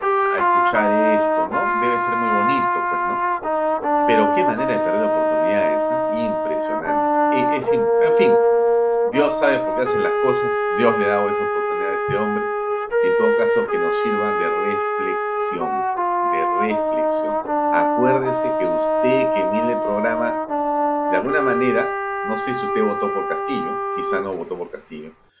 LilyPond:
\new Staff \with { instrumentName = "trombone" } { \time 4/4 \tempo 4 = 79 g'8 f'8 dis'4 f'2~ | f'8 dis'8 d'4 dis'2~ | dis'4 d'4 ais2 | dis'4 gis'2.~ |
gis'4 ais'4 gis'2~ | gis'8 fis'8 f'4 dis'4 d'4 | dis'2. d'4 | g'1 | }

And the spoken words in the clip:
a escuchar esto, ¿no? Debe ser muy bonito, pues, ¿no? Pero qué manera de perder oportunidades, esa, impresionante. Es, en fin, Dios sabe por qué hacen las cosas, Dios le ha dado esa oportunidad a este hombre. En todo caso, que nos sirva de reflexión, de reflexión. Acuérdese que usted que mire el programa, de alguna manera, no sé si usted votó por Castillo, quizá no votó por Castillo,